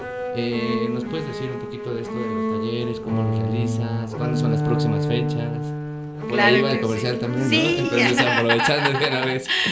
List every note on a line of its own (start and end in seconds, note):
0.00 0.52 B3
0.52 1.04 A3
1.04 2.07 G#3
2.07 3.09 A3
3.09 4.13 A2
4.16 6.21 D3
6.21 7.25 A3
7.28 7.77 D4
7.77 8.26 C#4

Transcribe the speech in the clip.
Eh, ¿Nos puedes decir un poquito de esto de los talleres? ¿Cómo los realizas? ¿Cuándo son las próximas fechas? Por ahí va el comercial también, ¿no? Entonces aprovechando de una vez.